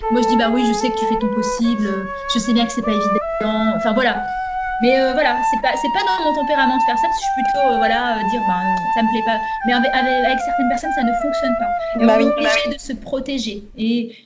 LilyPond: \new Staff \with { instrumentName = "flute" } { \time 4/4 \tempo 4 = 150 a'4 gis'4 a'4 b'4 | cis''2. d''4 | e''2 fis''2~ | fis''4 a''4 ais''2 |
a''2 g''2 | a''1 | g''2 f''4 g''8 f''8 | e''4 f''8 e''8 d''2 | }